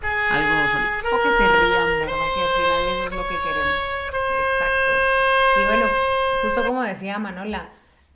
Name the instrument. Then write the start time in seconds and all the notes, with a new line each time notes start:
oboe
0.03 G#4
1.03 A#4
2.06 C5
3.10 C#5
4.12 C5